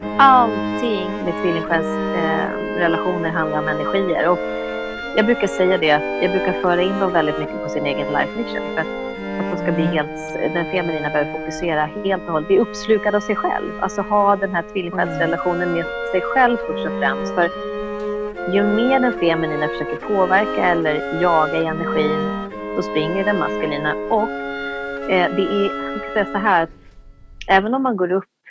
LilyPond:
<<
  \new Staff \with { instrumentName = "oboe" } { \time 4/4 \tempo 4 = 72 c''4. cis''8 dis''4 c''4 | dis''4 f''2 g''4 | dis''4 f''2. | g''2 dis''2~ |
dis''2 f''2 | dis''2 f''4 cis''4 | dis''4 f''4 dis''4 c''4~ | c''4 f''4 e''2 | }
  \new Staff \with { instrumentName = "horn" } { \time 4/4 gis'2 ais'4 gis'4 | c''2 ais'8 gis'8 g'4~ | g'4 c''4 ais'2~ | ais'2 c''2~ |
c''2 cis''2~ | cis''2 c''4 ais'4 | gis'2 ais'4 gis'4~ | gis'1 | }
  \new Staff \with { instrumentName = "horn" } { \time 4/4 dis'1~ | dis'2 cis'4 d'4 | dis'2 d'8 c'8 d'4 | dis'2. gis'4~ |
gis'2. ais'4~ | ais'4 gis'4 f'2 | dis'4 cis'4 ais4 dis'4~ | dis'4 cis'2. | }
  \new Staff \with { instrumentName = "cello" } { \time 4/4 gis,4 gis4 g4 gis4~ | gis4 a4 ais4 b4 | c'8 ais8 gis2 g8 f8 | dis2 gis2~ |
gis2 cis'8 c'8 ais4 | g4 gis4 a4 ais4 | c'4 cis'4 g4 gis4~ | gis4 cis'2. | }
>>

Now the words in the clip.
allting med tvillingsjälsrelationer eh, handlar om energier. Och jag brukar säga det att jag brukar föra in dem väldigt mycket på sin egen life mission. För att, att de ska bli helt, den feminina behöver fokusera helt och hållet, bli uppslukad av sig själv. Alltså ha den här tvillingsjälsrelationen med sig själv först och främst. För ju mer den feminina försöker påverka eller jaga i energin, då springer den maskulina. Och eh, det är, man kan säga så här, att även om man går upp